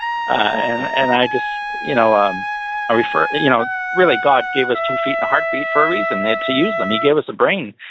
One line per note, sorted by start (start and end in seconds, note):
0.00 1.18 A#5
1.20 3.56 G#5
3.57 4.74 F#5
4.74 7.09 E5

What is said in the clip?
Uh, and and I just you know um, I refer you know really God gave us two feet and a heartbeat for a reason to use them. He gave us a brain.